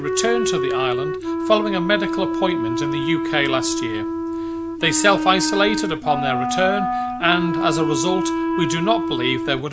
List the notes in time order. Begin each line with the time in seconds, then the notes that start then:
0.00 F#4
1.19 E4
4.78 D#4
6.01 B3
7.20 E4